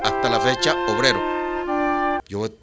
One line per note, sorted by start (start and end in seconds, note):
0.00 0.56 E4
0.00 0.55 G4
0.00 1.65 C5
0.00 0.55 G5
0.55 1.12 F4
0.55 2.20 F4
0.55 1.65 A5
1.12 1.66 D#4
1.66 2.20 D4
1.66 2.20 D5
1.66 2.20 G5